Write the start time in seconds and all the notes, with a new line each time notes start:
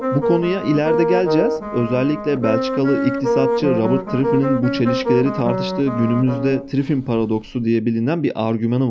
0.00 C4
0.20 A#3
0.40 G#3
0.83 A#3
1.23 D#3
1.60 G#3
2.41 C4
2.81 C#4
3.23 A#3
3.61 F3
3.82 F#3
4.06 G#3
4.22 A#3
4.41 C4
4.61 C#4
4.84 C4
5.04 A#3
5.23 G#3
5.43 F#3
5.85 G#3
6.25 C#3